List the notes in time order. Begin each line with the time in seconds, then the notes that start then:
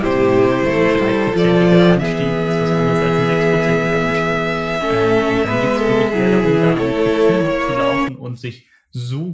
0.00 C3 E4 G4 C5
0.64 A3 A4
0.99 G3
1.33 F3 F4 D5
1.98 E3 B3 G#4 E5
4.79 A3 C#4 A4
5.45 G#3 B3 B4
5.78 A4
6.10 F#3 E4 G#4
6.43 E3
6.77 A3 A4 C#5
7.40 A#3 C#5
7.76 C#4